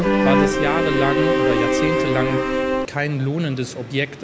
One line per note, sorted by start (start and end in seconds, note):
0.00 0.50 G3
0.00 0.48 D4
0.00 2.85 G4
0.00 0.48 B4
0.48 1.93 C4
0.48 2.85 D#4
0.48 2.85 C5
1.95 2.37 C3
2.37 2.85 C4